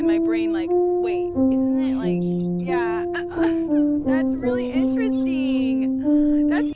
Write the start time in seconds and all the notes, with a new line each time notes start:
0.00 E4
0.67 F4
1.35 C4
2.01 F3
2.67 F4
3.36 E4
3.67 D4
4.04 C4
4.42 B3
4.73 C4
6.03 D4